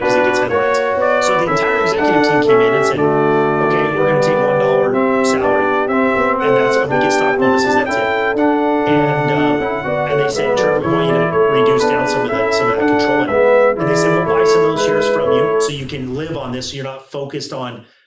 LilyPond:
<<
  \new Staff \with { instrumentName = "trumpet" } { \time 4/4 \tempo 4 = 122 b'4 cis''4 d''4 e''4 | fis''4 e''4 d''2~ | d''2 e''4 d''4 | e''4 fis''4 g''4 a''4 |
g''4 fis''2.~ | fis''4 e''8 d''8 cis''8 d''8 cis''4 | b'4 e''4 fis''4 e''4 | d''4 cis''4 b'4 cis''4 | }
  \new Staff \with { instrumentName = "horn" } { \time 4/4 fis'4 cis''4. b'8 a'4~ | a'4. g'8 fis'2 | g'1~ | g'4 c''4 g'2 |
a'1 | d''8 cis''8 b'8 a'8 gis'4 a'4~ | a'8 gis'8 a'2 b'4 | gis'4 a'4 b'4. a'8 | }
  \new Staff \with { instrumentName = "trombone" } { \time 4/4 d'4 fis'2 e'4 | d'4 cis'4 a2 | b2 c'4 d'4 | c'2 d'4 c'8 d'8 |
e'4 d'2~ d'8 e'8 | fis'4 b4 e'2 | d'4 e'4 d'4 b4 | e'1 | }
  \new Staff \with { instrumentName = "tuba" } { \time 4/4 b4 ais4 b4 cis'4 | d'4 a4 d2 | g2 c'4 b4 | c'8 b8 a4 b4 c'4 |
cis'4 d'4 d4 d'8 cis'8 | b8 a8 gis8 fis8 e4 a4 | b4 cis'4 d'4 gis4 | e4 a4 gis4 a4 | }
>>